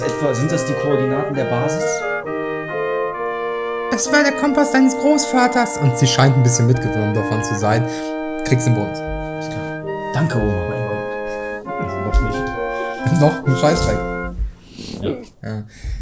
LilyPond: <<
  \new Staff \with { instrumentName = "trumpet" } { \time 4/4 \tempo 4 = 134 dis''2. g''4 | f''4 dis''2 d''4~ | d''4 dis''4 f''2~ | f''2. g''4 |
gis''4 g''2.~ | g''2 ais''4 gis''4~ | gis''2 f''8 e''8 f''8 g''8~ | g''2 f''2 | }
  \new Staff \with { instrumentName = "horn" } { \time 4/4 ais'4 c''4. d''8 dis''4~ | dis''8 d''8 ais'4 c''4 ais'4~ | ais'4. a'8 ais'2~ | ais'1~ |
ais'1~ | ais'2. c''4~ | c''2 gis'8 g'8 gis'4 | cis''4 c''8 ais'8 a'2 | }
  \new Staff \with { instrumentName = "trombone" } { \time 4/4 g'2 gis'4 ais'4~ | ais'8 gis'8 g'4 f'2~ | f'4 dis'4 d'2~ | d'2. dis'4 |
f'4 dis'2.~ | dis'1~ | dis'2 f'2~ | f'4 e'4 c'2 | }
  \new Staff \with { instrumentName = "tuba" } { \time 4/4 dis'8 cis'8 c'8 ais8 gis8 g8 f8 dis8 | ais4 dis4 a4 ais4~ | ais4 c'4 ais2~ | ais2. dis'4 |
d'4 dis'2 dis4~ | dis2 g4 gis4~ | gis2 cis'4. c'8 | ais4 c'4 f2 | }
>>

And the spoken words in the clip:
etwa, sind das die Koordinaten der Basis? Das war der Kompass deines Großvaters. Und sie scheint ein bisschen mitgenommen davon zu sein. Kriegst den Bonus. Alles klar. Danke, Oma. Mein Gott. Also noch nicht. Noch ein Scheißdreck. Ja. Ja.